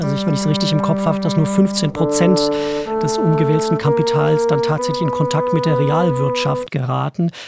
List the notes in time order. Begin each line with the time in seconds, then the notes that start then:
0.01 G3
1.93 D3
2.84 A3
3.83 A#3
4.74 B3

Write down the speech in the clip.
Also ich, wenn ich es richtig im Kopf habe, dass nur 15 Prozent des umgewälzten Kapitals dann tatsächlich in Kontakt mit der Realwirtschaft geraten.